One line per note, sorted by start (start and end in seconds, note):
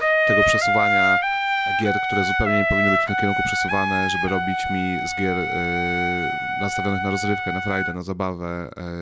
0.00 0.61 D#5
0.61 1.22 F5
1.22 1.83 G5
1.84 2.45 F#5
2.45 3.06 E5
3.07 3.68 F#5
3.68 4.27 G#5
4.27 7.94 F#5